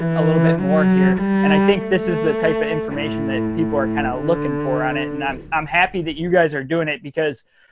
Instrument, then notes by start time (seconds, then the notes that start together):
cello
0.00 E3
0.58 F#3
1.18 G3
1.73 A3
2.94 A2
4.11 D3